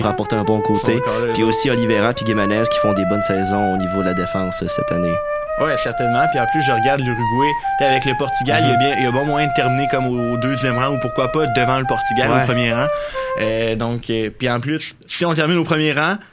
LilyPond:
\new Staff \with { instrumentName = "flute" } { \time 4/4 \tempo 4 = 142 fis'8 gis'8 a'4 b'4 a'4 | b'4 cis''4 d''4 e''4 | fis''4 e''2 d''4~ | d''4 dis''4 f''4 g''4~ |
g''8 gis''8 ais''4 g''4 gis''8 g''8 | f''4 g''8 gis''8 f''2 | dis''2. f''4 | g''4 f''8 dis''8 d''4 c''4 | }